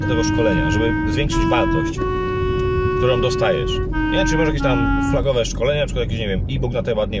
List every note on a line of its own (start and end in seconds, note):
0.00 1.28 D#4
1.28 1.94 E4
1.94 3.90 F#4
3.90 4.55 D#4
4.55 5.20 C#4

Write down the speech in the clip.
Do tego szkolenia, żeby zwiększyć wartość, którą dostajesz. Nie? Czy może jakieś tam flagowe szkolenia, na przykład jakiś, nie wiem, e-book na temat, nie